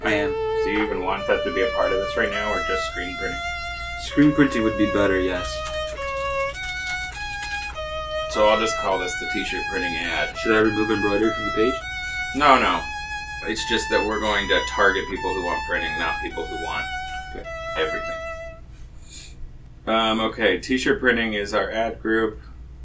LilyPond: \new Staff \with { instrumentName = "violin" } { \time 4/4 \tempo 4 = 103 a'2 d''2 | e''4 f''2 cis''4~ | cis''4~ cis''16 dis''4 cis''4 fis''8.~ | fis''16 gis''4 dis''4 e''4 fis''8.~ |
fis''16 gis''4 fis''8 e''8 gis''4 e''8.~ | e''16 fis''4 gis''2 a''8.~ | a''16 b''4.~ b''16 a''4 gis''4 | fis''2 e''2 | }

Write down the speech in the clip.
I am. Do you even want that to be a part of this right now, or just screen printing? Screen printing would be better, yes. So I'll just call this the t-shirt printing ad. Should I remove embroidery from the page? No, no. It's just that we're going to target people who want printing, not people who want Okay. everything. Um, okay, t-shirt printing is our ad group.